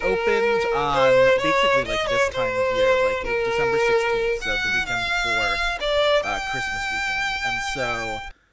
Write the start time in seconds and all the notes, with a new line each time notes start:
0.00 A#4
0.94 C5
1.38 C#5
1.85 D#5
2.06 C#5
2.33 C5
3.23 A#4
4.41 F#5
4.86 F5
5.80 D5
6.22 G5